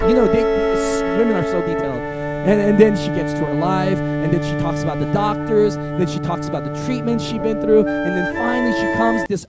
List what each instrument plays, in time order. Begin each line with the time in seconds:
0.00 tuba A3, cello C#4, flute A4, clarinet E5
1.89 tuba D3, cello D4, clarinet F#5
7.37 tuba D4
7.85 clarinet G5
8.30 tuba C#4, cello E4, clarinet A5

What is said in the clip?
You know, they, they, women are so detailed. And, and then she gets to her life, and then she talks about the doctors, then she talks about the treatment she'd been through, and then finally she comes this